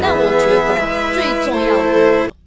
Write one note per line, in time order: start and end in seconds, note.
0.00 0.76 E3
0.00 0.76 B3
0.00 0.77 G#4
0.00 1.52 E5
0.76 1.52 G#3
0.76 2.30 E4
0.76 1.53 B4
1.52 2.28 A3
1.52 2.30 A4
1.52 2.28 C5